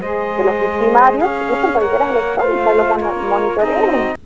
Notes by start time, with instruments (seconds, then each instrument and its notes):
0.00 cello G#3, saxophone G#4 C5, trumpet D#5
1.20 cello C#4, saxophone C#5, trumpet F5
1.78 cello A#3, saxophone A#4, trumpet F#5
2.38 cello A3, saxophone F4 C5, trumpet F5
2.98 cello A#3, saxophone A#4, trumpet C#5
3.58 cello C4, saxophone D#4 G#4, trumpet D#5
3.84 saxophone F#4